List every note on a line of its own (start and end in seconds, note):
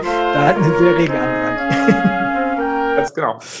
0.00 0.53 A3
0.00 1.02 F4
0.00 0.54 C5
0.00 0.55 F5
0.53 1.04 A#3
0.53 1.06 A#4
0.53 1.06 C#5
1.06 1.54 C4
1.06 1.56 D#4
1.06 2.57 G#4
1.06 1.58 D#5
1.54 2.30 C#4
1.54 3.08 C#4
1.54 2.59 F5
2.34 2.56 C4
2.56 3.06 A#3
2.56 3.08 A#4
2.56 3.08 G5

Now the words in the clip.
da einen sehr regen Andrang. Ganz genau.